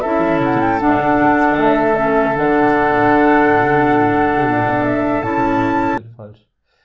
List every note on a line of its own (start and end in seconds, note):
0.00 0.81 C#4
0.00 0.79 E4
0.00 5.97 A4
0.00 0.38 E5
0.44 0.60 F#5
0.60 0.80 G5
0.79 1.95 D4
0.79 1.57 D4
0.79 1.57 F#5
1.57 2.34 A3
1.57 2.36 E5
1.95 2.34 C#4
2.35 4.48 D3
2.35 5.22 D4
2.35 4.84 F#5
4.49 5.23 D4
4.84 5.22 E5
5.22 5.98 C#4
5.22 5.98 E4
5.22 5.98 A5